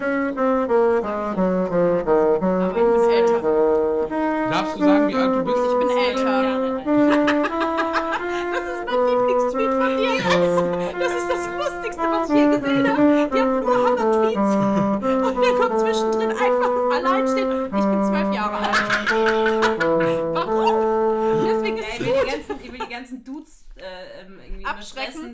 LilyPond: \new Staff \with { instrumentName = "bassoon" } { \time 4/4 \tempo 4 = 88 cis'8 c'8 ais8 gis8 fis8 f8 dis8 fis8 | ais4 dis4 dis'4 d'8 c'8 | b4 c'4 d'4 e'4 | f'4 b4 c'4 f4 |
f'4. e'8 d'8 cis'8 d'8 c'8 | b8 a8 g4 c'8 b8 a4 | b4 c'4 g4 gis4 | a4 e4 a2 | }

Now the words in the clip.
Wie alt bist du? Sag ich nicht. Das ist ein Geheimnis. Aber ich bin zwölf. älter. Darfst du sagen, wie alt du bist? Ich bin zwölf älter. Jahre alt. Das ist mein Lieblingstweet von dir. Das ist das Lustigste, was ich je gesehen habe. Die hat nur Hammer-Tweets. Und dann kommt zwischendrin einfach allein steht, ich bin zwölf Jahre alt. Warum? Deswegen Ja, ist ich, es will die gut. ganzen, ich will die ganzen Dudes äh, irgendwie Abschrecken.